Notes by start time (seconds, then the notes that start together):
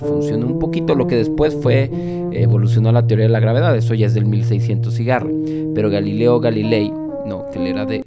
0.01 D3
0.44 E3
0.93 F3
1.16 D#3
1.42 D3
1.62 A#2
1.90 F3
2.35 A#2
5.19 D#3
6.62 D#4
7.07 C#4
7.55 C4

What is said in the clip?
funciona un poquito, lo que después fue, evolucionó la teoría de la gravedad, eso ya es del 1600 cigarra, pero Galileo Galilei, no, que él era de